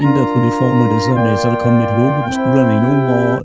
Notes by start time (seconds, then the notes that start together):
0.00 D4 F4 A#4 A#5
1.14 A#3 D5 G5
2.27 C4 E4 C5
2.83 G4